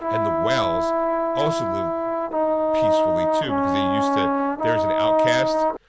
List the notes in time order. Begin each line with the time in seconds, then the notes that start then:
0.00 E4
2.31 D#4
3.46 C#4
4.58 D#4